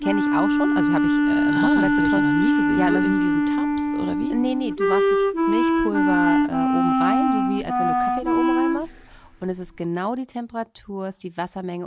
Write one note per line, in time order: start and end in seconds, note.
0.00 4.76 D4
4.77 5.33 G4
5.33 5.90 E4
5.90 6.48 D4
6.48 7.63 C4
7.64 8.22 B3
8.22 8.80 E4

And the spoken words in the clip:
Kenne ich auch schon. Also habe ich äh, im ah, Wochenbett Das habe ich ja noch nie gesehen. Ja, so in diesen Tabs oder wie? Nee, nee, du machst es Milchpulver äh, oben rein, so wie als wenn du Kaffee da oben rein machst. Und es ist genau die Temperatur, ist die Wassermenge.